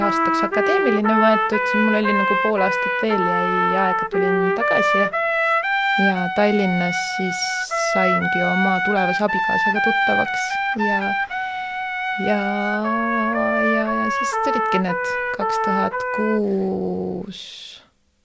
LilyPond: \new Staff \with { instrumentName = "trumpet" } { \time 4/4 \tempo 4 = 117 e'4 g'4 a'4 b'4 | c''4 b'4 a'2 | g'4 d''4 e''4 g''4 | fis''2. e''4 |
fis''4. g''8 a''4 g''4 | fis''8 g''8 a''8 g''8 fis''2~ | fis''4 cis''4 d''4 cis''4 | a'4 b'4 a'4 b'4 | }